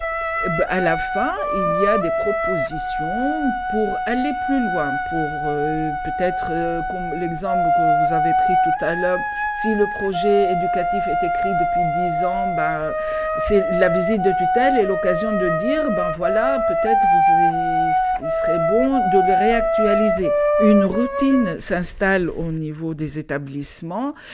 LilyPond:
\new Staff \with { instrumentName = "flute" } { \time 4/4 \tempo 4 = 89 e''4 fis''4 d''4 e''4 | fis''1~ | fis''2. f''4 | fis''4 gis''2 f''4~ |
f''2. dis''4 | e''4 fis''4 dis''2 | e''4 g''4 fis''4 e''4 | fis''4 e''4 d''4 cis''4 | }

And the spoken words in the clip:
à la fin, il y a des propositions pour aller plus loin, pour euh, peut-être, euh, comme l'exemple que vous avez pris tout à l'heure, si le projet éducatif est écrit depuis dix ans, ben, c'est la visite de tutelle et l'occasion de dire, ben voilà, peut-être vous, il serait bon de le réactualiser. Une routine s'installe au niveau des établissements